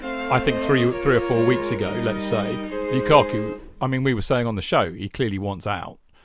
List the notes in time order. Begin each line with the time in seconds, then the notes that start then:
0.00 A3 C4 C5 F5
0.47 D#5
0.87 A#3 F4 A#4 C#5
1.34 G#3
1.80 G3 D#4 D#5
2.68 G#3 G#4 C5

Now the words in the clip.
I think three three or four weeks ago, let's say Lukaku. I mean, we were saying on the show he clearly wants out.